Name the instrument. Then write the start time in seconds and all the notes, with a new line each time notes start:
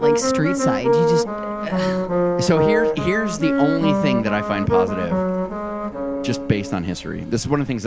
bassoon
0.00 A#3
0.20 C4
0.42 C#4
0.57 C4
0.83 A#3
1.25 G#3
1.70 F#3
2.07 F3
2.52 D#3
2.95 G#3
3.38 C#4
3.80 G3
4.24 G#3
4.68 A#3
4.86 G#3
5.09 F#3
5.48 G#3
5.91 C#3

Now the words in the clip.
like street side, you just So here's here's the only thing that I find positive, just based on history. This is one of the things